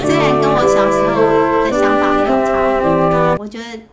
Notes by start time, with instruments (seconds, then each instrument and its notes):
0.00 tuba D3, cello A3, saxophone F#4, flute D5
0.57 tuba G3, cello E4, saxophone B4
1.12 tuba A3, saxophone A4, flute C5
1.69 tuba B3, cello D4, saxophone G4, flute D5
2.25 tuba C4, cello C4, flute E5
2.81 tuba E3, flute D5
3.12 cello B3